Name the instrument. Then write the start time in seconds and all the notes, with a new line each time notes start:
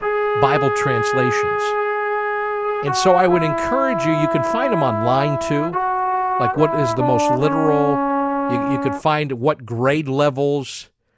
trombone
0.01 G#4
2.86 F#4
3.30 E4
5.72 F#4
6.57 E4
6.98 D4
7.39 C#4